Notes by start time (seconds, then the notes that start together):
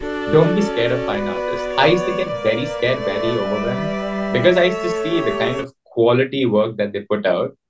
0.00 D4 F#4 A4 D5
0.57 C#4
1.12 B3 B4
1.71 C#5
2.25 A#3 B4 D5
2.83 A3
3.39 G3 E5
4.52 A3 A4 C#5
5.08 G4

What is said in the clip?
don't be scared of fine artists. I used to get very scared, very overwhelmed because I used to see the kind of quality work that they put out.